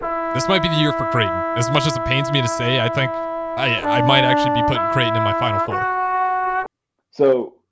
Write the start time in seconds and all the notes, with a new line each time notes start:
0.01 E4
3.82 D4
4.74 E4
5.70 F#4